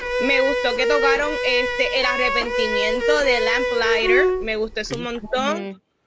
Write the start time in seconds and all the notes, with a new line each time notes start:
0.00 B4
0.79 A#4
1.22 B4
2.02 C#5
2.44 B4
3.00 A#4
3.23 B4
3.82 A#4
4.02 F#4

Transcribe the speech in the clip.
Me gustó que tocaron este el arrepentimiento de Lamplighter, me gustó eso un montón